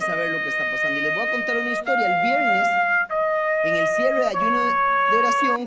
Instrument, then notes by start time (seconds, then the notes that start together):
trumpet
0.00 D#5
1.85 F5
3.09 D#5
4.33 C#5